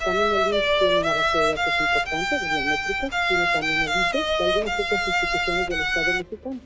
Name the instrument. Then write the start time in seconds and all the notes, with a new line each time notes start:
violin
0.00 E5
0.51 D5
1.03 E5
1.56 F5
2.05 G5
3.11 F5
3.61 G5
3.87 F5
4.12 D#5
4.66 F5
5.70 F#5